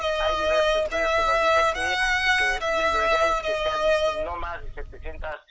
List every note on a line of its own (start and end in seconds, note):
0.00 0.86 D#5
0.91 1.74 E5
1.74 2.59 F#5
2.60 3.42 E5
3.42 4.28 D#5